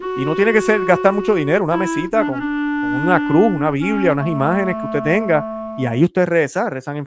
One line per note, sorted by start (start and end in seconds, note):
0.00 1.67 F#4
1.67 2.09 E4
2.11 2.30 D4
2.30 2.39 C#4
2.39 3.74 D4
3.77 4.16 C#4
4.16 6.04 A3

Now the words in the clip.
Y no tiene que ser gastar mucho dinero, una mesita con, una cruz, una Biblia, unas imágenes que usted tenga, y ahí usted reza, rezan en